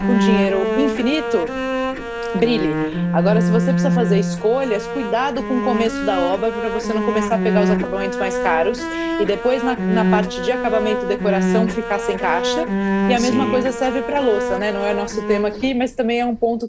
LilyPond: \new Staff \with { instrumentName = "cello" } { \time 4/4 \tempo 4 = 123 g4 a4 ais4 c'4 | ais4 dis4 f2~ | f4 ais2 gis4 | cis'4 ais4 gis4 fis4 |
b2 e'4 ais4 | fis4 b2 fis4 | ais4 b4 g4 gis4 | ais4 b4 ais4 gis4 | }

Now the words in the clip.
com dinheiro infinito, brilhe. Agora, se você precisa fazer escolhas, cuidado com o começo da obra para você não começar a pegar os acabamentos mais caros e depois na, na parte de acabamento e decoração ficar sem caixa. E a mesma Sim. coisa serve para louça, né? Não é nosso tema aqui, mas também é um ponto